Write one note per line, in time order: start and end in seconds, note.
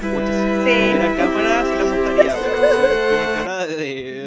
0.00 1.15 G3
0.00 2.31 E4
0.00 1.16 B4
0.00 2.33 E5
1.16 2.30 C4
1.16 2.31 G4
2.30 2.87 B3
2.30 3.47 A4
2.30 3.47 C5
2.30 3.47 F#5
2.88 3.46 A3